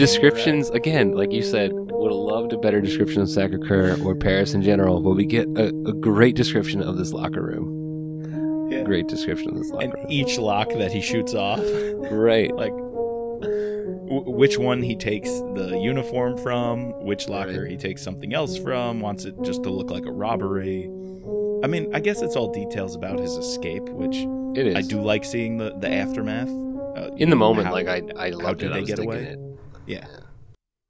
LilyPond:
\new Staff \with { instrumentName = "tuba" } { \time 4/4 \tempo 4 = 65 ais4 g4 ais4 dis4 | d4 dis2.~ | dis4 dis'4. cis'8 b8 ais8 | b8 gis8 cis'8 b8 ais8 gis8 fis8 gis8 |
fis8 b8 ais8 b8 cis'4 cis4 | fis4 b4 fis4 gis4 | ais4 b4 c'4 cis'4 | c'4 cis'8 f8 gis4 cis4 | }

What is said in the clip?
descriptions again, like you said, would have loved a better description of Sacre Coeur or Paris in general, but we get a, a great description of this locker room. Yeah. Great description of this locker and room. each lock that he shoots off, right. like w- which one he takes the uniform from, which locker Right. he takes something else from, wants it just to look like a robbery. I mean, I guess it's all details about his escape, which It is. I do like seeing the the aftermath. Uh, in the know, moment, how- like I, I loved do it. I they was get thinking away? it. yeah, Yeah. yeah,